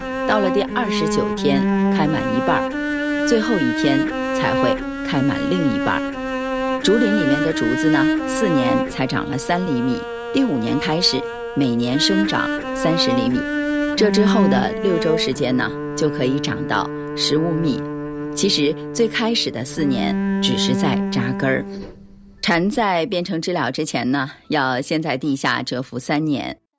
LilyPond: \new Staff \with { instrumentName = "cello" } { \time 4/4 \tempo 4 = 88 c'4 gis4 g4 c'4 | d'4 dis'4 c'4 cis'4~ | cis'4 c'4 d'4 dis'4 | c'4 ais2.~ |
ais4. dis'8 d'8 c'4 d'8~ | d'8 g4 a4 d4.~ | d1~ | d4 g2. | }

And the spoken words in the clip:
到了第二十九天开满一半儿，最后一天才会开满另一半儿。竹林里面的竹子呢，四年才长了三厘米，第五年开始每年生长三十厘米，这之后的六周时间呢。就可以长到十五米。其实最开始的四年只是在扎根儿。蝉在变成知了之前呢，要先在地下蛰伏三年，